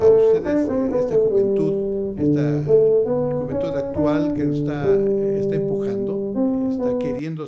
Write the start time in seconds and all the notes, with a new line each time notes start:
0.00 A3
0.45 D4
0.68 C4
0.91 B3
1.10 A3
1.29 G3
2.18 D3
2.66 A3
3.05 B3
3.50 C#4
3.95 D4
4.35 D3
4.82 G3
6.35 C4
6.78 B3